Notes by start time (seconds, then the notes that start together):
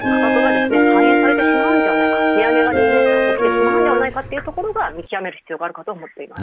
0.00 C4 D#4 C5 G#5
0.68 D4 F4 A#4 F5
1.36 D#4 G5
2.71 A3 C4 C5 F5
3.05 D#5
3.36 A#3 F4 A#4 C#5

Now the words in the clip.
価格がですね反映されてしまうんではないか、値上げがですね起きてしまうんではないかっていうところが見極める必要があるかと思っています。